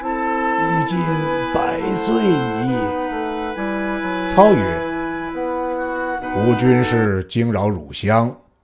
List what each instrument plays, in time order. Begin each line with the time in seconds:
0.00 bassoon C4, clarinet E4, oboe A4, flute A5
0.89 bassoon B3, oboe B4, flute G#5
1.77 bassoon A3, oboe C5, flute F#5
2.65 bassoon B3, clarinet D#4, oboe B4
3.09 bassoon A3
3.54 bassoon G3, clarinet E4, flute G#5
4.02 bassoon F#3
4.43 bassoon E3
5.32 bassoon B3, flute F#5
5.77 oboe F#4
6.18 bassoon B2, clarinet D#4, oboe B4
6.63 oboe A4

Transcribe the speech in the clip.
：“余今百岁矣。”操曰：“吾军事惊扰汝乡，